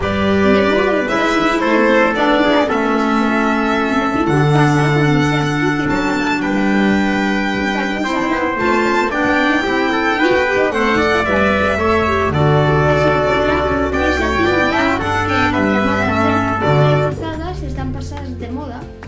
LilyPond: <<
  \new Staff \with { instrumentName = "violin" } { \time 4/4 \tempo 4 = 112 d''2 e''4 c''4 | d''4 e''2. | fis''2. a''4 | g''1 |
a''4 g''2. | fis''4 e''2 d''4~ | d''2 g''2 | fis''8 g''8 e''2 d''4 | }
  \new Staff \with { instrumentName = "trumpet" } { \time 4/4 b'2. a'4~ | a'8 gis'8 a'2.~ | a'1 | b'2. c''4~ |
c''4 d''4 g'8 a'8 b'4 | c''8 d''4. cis''4 a'4~ | a'2 d''8 cis''8 d''8 e''8 | a'4 b'4 a'2 | }
  \new Staff \with { instrumentName = "clarinet" } { \time 4/4 g'2 e'2 | d'4 cis'2. | d'1~ | d'2. e'4 |
f'4 d'4 e'4 fis'8 g'8 | a'4 b'4 a'8 g'8 fis'4~ | fis'2. e'4 | d'4. cis'16 b16 cis'4 fis'4 | }
  \new Staff \with { instrumentName = "double bass" } { \time 4/4 g2 gis4 a4 | b4 a2. | d2. fis4 | g2. c'8 b8 |
a4 b4 c'4 b4 | a4 g4 a4 d4~ | d4 d'8 cis'8 b8 a8 b8 cis'8 | d'4 g4 a4 d4 | }
>>